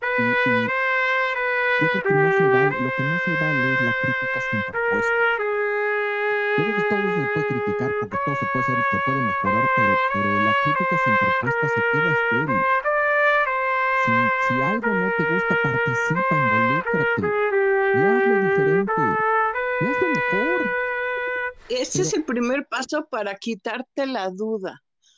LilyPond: \new Staff \with { instrumentName = "trumpet" } { \time 4/4 \tempo 4 = 89 b'4 c''4 b'4 g'4 | c''2. ais'4 | gis'1 | cis''2 c''4 cis''4 |
c''4 ais'4. c''8 d''4 | c''2 ais'2 | c''4 ais'8 gis'8 g'2 | a'4 b'2. | }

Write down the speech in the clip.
y, y yo creo que no se vale, lo que no se vale es la crítica sin propuesta. Yo creo que todo se puede criticar porque todo se puede ser, se puede mejorar, pero, pero la crítica sin propuesta se queda estéril. Si, si algo no te gusta, participa, involúcrate y hazlo diferente y hazlo mejor. Ese es el primer paso para quitarte la duda.